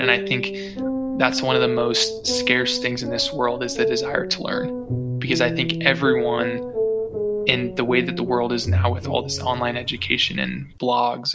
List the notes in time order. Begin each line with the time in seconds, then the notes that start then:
0.00 G3
0.76 C4
1.48 A3
2.26 B3
3.03 C#4
3.75 A3
4.14 F#3
4.49 B3
4.89 B2
5.26 E3
6.02 A3
6.37 B3
6.73 A3
7.12 G#3
7.50 F#3
7.87 F3
8.24 F#3
8.64 F#2
9.03 C#3